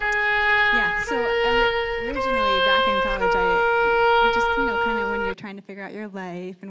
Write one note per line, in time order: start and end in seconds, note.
0.00 1.07 G#4
1.07 2.14 A#4
2.14 3.19 C5
3.19 5.34 A#4